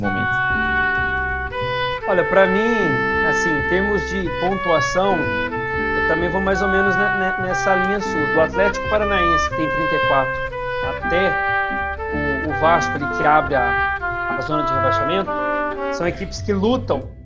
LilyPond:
\new Staff \with { instrumentName = "oboe" } { \time 4/4 \tempo 4 = 120 fis'2. b'4 | a'1~ | a'8 b'8 cis''4 b'4 a'4~ | a'4 fis'2 g'4 |
a'4 ais'8 c''8 d''4 c''4~ | c''4 b'4 g'2 | a'4 g'4 f'4 g'4 | f'4 e'4. d'4 cis'8 | }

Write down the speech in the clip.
momento? Olha, para mim, assim, em termos de pontuação, eu também vou mais ou menos nessa linha sua. Do Atlético Paranaense, que tem 34, até o, o Vasco, ali, que abre a, a zona de rebaixamento, são equipes que lutam